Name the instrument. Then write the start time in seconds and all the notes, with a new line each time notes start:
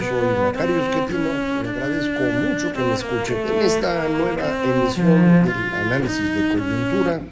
cello
0.00 B3
0.54 C4
1.11 C#4
1.65 D4
2.74 C4
3.00 A#3
3.28 A3
3.83 A#3
4.40 C4
4.95 F3
5.46 F4
6.06 D#4
6.58 C#4